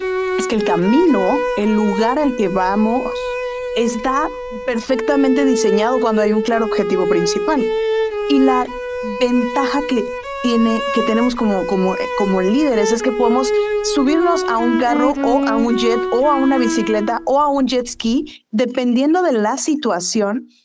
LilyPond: \new Staff \with { instrumentName = "violin" } { \time 4/4 \tempo 4 = 111 fis'4 gis'8 ais'8 b'4 ais'4 | b'1~ | b'4 a'2. | gis'2 a'4 gis'4 |
b'2. cis''4~ | cis''4 b'2~ b'8 a'8 | gis'2 fis'4 e'8 d'8 | cis'4 fis'4 e'2 | }